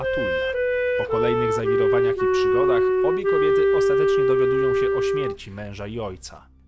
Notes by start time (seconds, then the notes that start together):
0.00 C5
0.54 B4
1.08 A4
1.63 G4
2.16 F#4
3.22 G4